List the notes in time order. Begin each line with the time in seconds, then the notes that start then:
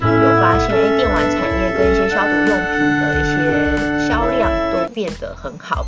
0.00 A2 C#4 E4 E5
0.35 B3
0.69 A3 C#4 A4
1.04 B3 D4
1.38 C#4 E4
1.72 A3 C#4
2.09 D4 F#5
2.77 D3
3.50 D4
4.17 C#4 E4 E5